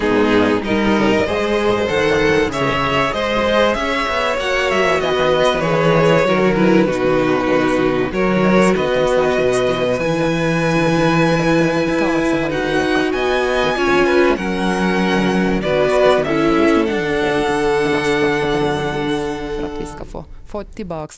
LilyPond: <<
  \new Staff \with { instrumentName = "violin" } { \time 4/4 \tempo 4 = 96 gis'4 dis''2 fis''4 | e''4 dis''4 e''4 fis''8 e''8 | dis''4 cis''4. b'4.~ | b'4 cis''4 dis''2 |
gis''1 | fis''4 gis''2 fis''4~ | fis''4 d''4 e''4 fis''4~ | fis''1 | }
  \new Staff \with { instrumentName = "violin" } { \time 4/4 dis'4 ais'4 c''2 | cis''4 c''4 cis''2 | b'2 ais'4 fis'4~ | fis'4 ais'4 b'2~ |
b'1~ | b'4 dis''4 cis''8 b'8 ais'4~ | ais'4 b'4 a'2~ | a'1 | }
  \new Staff \with { instrumentName = "viola" } { \time 4/4 b4 dis'4 gis'4 a'4 | gis'2. fis'4~ | fis'4 gis'4 fis'8 e'8 dis'4~ | dis'4 fis'2. |
e'1 | fis'2 f'4 cis'4~ | cis'4 fis'4 e'4 d'4~ | d'1 | }
  \new Staff \with { instrumentName = "cello" } { \time 4/4 gis4 g4 gis4 dis4 | cis4 gis4 cis'8 b8 ais4 | b4 e4 fis4 b,4~ | b,4 fis4 b4 b,4 |
e2. e'4 | dis'4 b4 cis'4 fis4~ | fis4 b4 cis'4 d'4 | d1 | }
>>